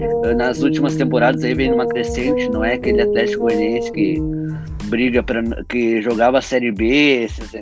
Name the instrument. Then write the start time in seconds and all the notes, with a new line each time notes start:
tuba
0.00 A#3
0.54 D#3
1.64 A#3
2.24 B3
2.82 G#3
3.39 A#3
3.94 D#3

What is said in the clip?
eh, nas últimas temporadas aí vem numa crescente, não é aquele Atlético Goianiense que briga para que jogava a Série B,